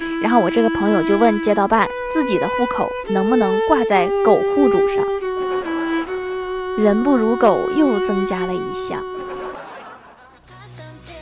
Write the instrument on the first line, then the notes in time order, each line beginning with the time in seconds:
violin
0.00 E4
1.74 B4
3.06 A4
3.91 G4
5.21 F#4
5.64 E4
6.07 F#4